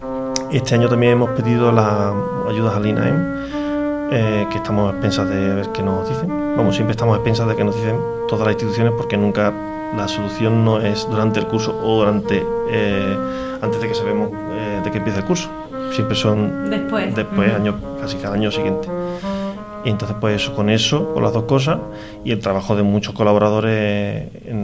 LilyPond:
\new Staff \with { instrumentName = "bassoon" } { \time 4/4 \tempo 4 = 86 c4 c'8 b16 c'16 a4 b4 | cis'4 d'4 e'4 cis'4 | a4 d'4 ais2~ | ais4. dis'2 a8~ |
a4. ais4 c'4 ais8~ | ais8 dis'2 c'4 cis'8~ | cis'8 gis4 cis4 dis8 f8 g8 | gis4 cis4 dis4 gis,4 | }